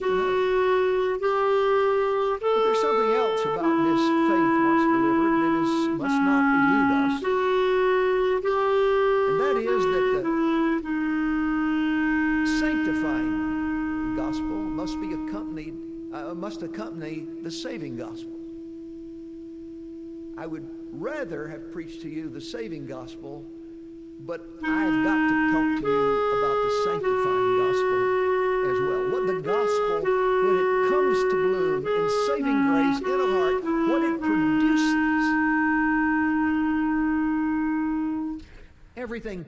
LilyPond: \new Staff \with { instrumentName = "clarinet" } { \time 4/4 \tempo 4 = 50 fis'4 g'4 a'4 e'4~ | e'4 cis'4 fis'4 g'4 | fis'8 e'8 dis'2.~ | dis'4 e'2.~ |
e'1~ | e'8 dis'4 gis'4 fis'4.~ | fis'8 gis'8 fis'4. gis'8 cis'8 fis'8 | e'8 dis'2.~ dis'8 | }